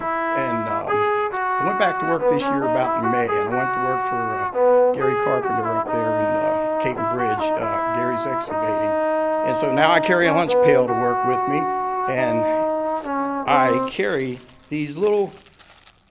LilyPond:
\new Staff \with { instrumentName = "trombone" } { \time 4/4 \tempo 4 = 138 e'2 gis'4 fis'4~ | fis'4 b8 cis'8 dis'8 e'8 fis'8 gis'8 | fis'2~ fis'8 b4 gis'8~ | gis'8 fis'8 e'8 dis'2~ dis'8 |
e'8 fis'8 dis'8 e'2 dis'8~ | dis'2.~ dis'8 cis'8 | b4 fis'2. | dis'2 cis'4 c'4 | }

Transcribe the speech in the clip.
and um, I went back to work this year about in May, and I went to work for uh, Gary Carpenter up there in uh, Caton Bridge. Uh, Gary's excavating. And so now I carry a lunch pail to work with me, and I carry these little